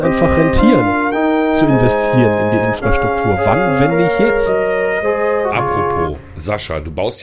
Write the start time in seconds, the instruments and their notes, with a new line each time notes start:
0.00 tuba C4, trombone G4, horn C5, trumpet D#5
0.56 tuba D4, trombone F4, trumpet F5
0.84 horn A#4
1.11 tuba D#4, trombone D#4, trumpet G5
1.67 tuba G#3, horn C5, trumpet G#5
2.80 trombone C#4, tuba C#4, horn G#4, trumpet F5
3.35 trombone G#4, horn C#5
3.65 tuba C4
3.90 tuba A#3, trombone A#4
4.17 tuba G#3
4.45 tuba F#3, trumpet D#5
5.01 tuba G#3, trombone G#4, horn C5
5.43 trombone F#4
5.54 tuba C#3, trombone F4, horn G#4, trumpet C#5